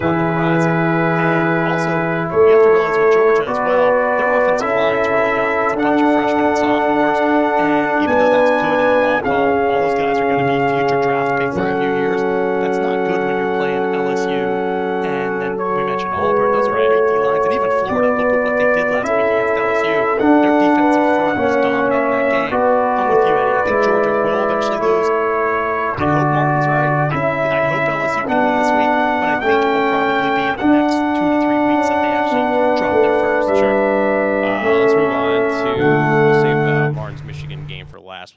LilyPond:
<<
  \new Staff \with { instrumentName = "trumpet" } { \time 4/4 \tempo 4 = 52 b'2 cis''4 d''4 | e''4 fis''2 gis''4 | f''2 fis''2~ | fis''4. cis''2 d''8~ |
d''8 e''4 fis''4. e''8 d''8~ | d''4. cis''4 d''4 e''8~ | e''8 fis''4 g''4 fis''4.~ | fis''4 e''2 fis''4 | }
  \new Staff \with { instrumentName = "horn" } { \time 4/4 gis'2 a'4 b'4 | a'2. b'4 | gis'2 a'2~ | a'2 b'8 cis''4 b'8~ |
b'8 a'4. b'8 cis''4 b'8~ | b'4. a'2~ a'8~ | a'1 | b'2 a'2 | }
  \new Staff \with { instrumentName = "trombone" } { \time 4/4 e'2. fis'4 | e'4 d'2. | cis'1~ | cis'4. fis'2~ fis'8~ |
fis'8 e'4 d'4 cis'4 fis'8~ | fis'8 e'2 fis'4 e'8~ | e'8 d'4 cis'4 d'4.~ | d'2 cis'4 a4 | }
  \new Staff \with { instrumentName = "tuba" } { \time 4/4 e2 a4 b4 | cis'4 d'2 b4 | cis'4 cis4 fis2~ | fis2 gis8 a4 b8~ |
b8 cis'4 d'4 ais4 b8 | a8 gis4 a4 d4 cis'8~ | cis'8 b4 a4 d'4 cis'8 | b8 a8 g4 a4 d4 | }
>>